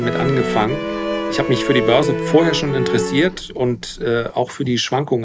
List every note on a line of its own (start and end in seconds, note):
0.00 0.35 E3
0.00 0.66 B3
0.00 0.30 G#4
0.00 0.66 E5
0.30 0.62 A4
0.36 0.66 F#3
0.66 1.32 G#3
0.66 2.29 E4
0.66 1.66 B4
0.66 1.31 D5
1.31 1.98 A3
1.31 1.97 C#5
1.66 2.32 A4
1.98 2.64 E3
1.98 2.65 B4
2.29 2.62 D4
2.29 2.63 G#4
2.63 3.30 F#3
2.63 3.31 C#4
2.63 3.29 F#4
2.63 3.31 A4